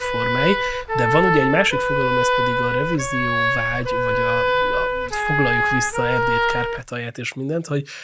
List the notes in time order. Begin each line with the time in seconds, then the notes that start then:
0.00 B4
0.88 A4
1.70 B4
2.98 C#5
3.84 B4
5.11 G#4
5.92 A#4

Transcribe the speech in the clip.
formái, de van ugye egy másik fogalom, ez pedig a revízió vágy, vagy a, a foglaljuk vissza Erdélyt, Kárpátalját és mindent, hogy